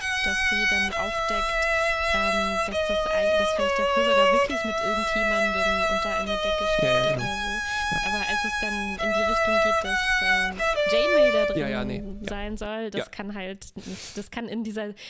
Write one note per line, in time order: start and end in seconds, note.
0.00 0.90 F#5
0.91 2.70 E5
2.72 3.57 D#5
3.57 4.47 C#5
4.49 6.26 E5
6.26 7.15 D#5
7.18 8.97 G#5
8.98 9.84 E5
9.84 10.51 F#5
10.58 10.75 E5
10.75 11.64 D5